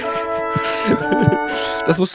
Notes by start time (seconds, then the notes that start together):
0.00 C#4 E4 A4 E5
1.00 D4 F#5
1.48 C#4 E4